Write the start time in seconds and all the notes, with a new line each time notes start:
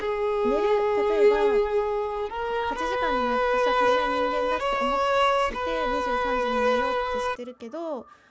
0.00 G#4
2.29 A#4
2.75 B4
4.59 C#5
5.53 B4